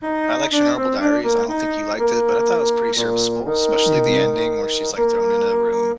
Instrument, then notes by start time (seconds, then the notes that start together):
bassoon
0.02 D#4
0.51 D4
0.76 C4
0.99 D4
1.23 A#3
1.48 D#4
1.98 A#3
2.95 A#2
3.44 D#3
4.96 A#3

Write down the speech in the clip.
I like Chernobyl Diaries. I don't think you liked it, but I thought it was pretty serviceable, especially the Mhm. ending where she's like thrown in a room.